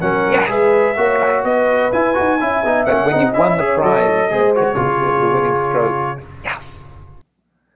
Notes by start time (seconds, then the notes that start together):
0.00 F#3 C#4 A#4 F#5
0.46 G#3 G#4 B4 E5
0.96 A#3 F#4 C#5
1.43 B3 B4 D#5
1.92 E4 G#5
2.14 D#4 F#4
2.40 C#4 E4 E5
2.63 B3 D#4
2.85 A#3 C#4 F#5
3.10 C4 D#4 D#5
3.33 C#4 E4 E5
3.57 G#4 C#5
3.82 F#3 A4 D#5
4.29 G#3 G#4 C5
4.55 F#4 C#5
4.75 C#3 F4 G#4